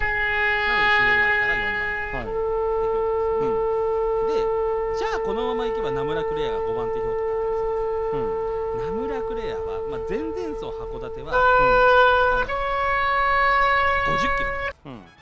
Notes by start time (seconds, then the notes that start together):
0.00 G#4
2.24 A4
11.31 B4
12.47 C#5